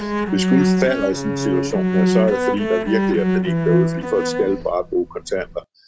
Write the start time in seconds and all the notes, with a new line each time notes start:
0.00 G#3
0.27 F#3
0.86 C#4
1.12 C#3
1.74 F#3
2.29 B3
2.58 A3
2.86 G3
3.15 F#3
3.45 E3
4.01 B3